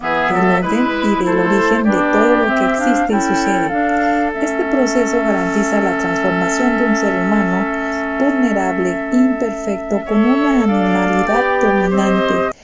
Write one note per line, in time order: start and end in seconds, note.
0.00 0.30 E3
0.00 0.61 B3
0.00 0.33 G#4
0.00 0.63 E5
0.30 0.60 F#3
0.30 0.61 A4
0.60 1.22 G#3
0.60 1.85 E4
0.60 1.23 B4
0.60 1.24 B4
1.25 1.85 A3
1.25 1.84 A4
1.25 1.84 C5
1.84 2.47 B3
1.84 2.45 D4
1.84 3.07 G4
1.84 2.45 D5
2.45 2.76 C4
2.45 3.08 C4
2.45 2.79 E5
2.77 3.08 D4
2.77 3.10 F5
3.08 3.70 C#4
3.08 3.70 E4
3.08 10.04 A4
3.08 3.68 G5
3.68 4.32 D4
3.68 4.33 D4
3.68 4.30 F5
4.33 10.67 A3
4.33 10.07 C#4
4.33 10.66 E5
10.05 11.30 A4
10.05 10.67 C#5
10.66 11.29 D4
10.66 11.89 D5
10.66 11.26 F5
11.26 11.90 B3
11.26 12.52 G4
11.26 11.88 G5
11.89 12.52 C4
11.89 12.51 C5
11.89 12.52 D#5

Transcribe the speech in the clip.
el orden y del origen de todo lo que existe y sucede. Este proceso garantiza la transformación de un ser humano vulnerable, imperfecto, con una animalidad dominante,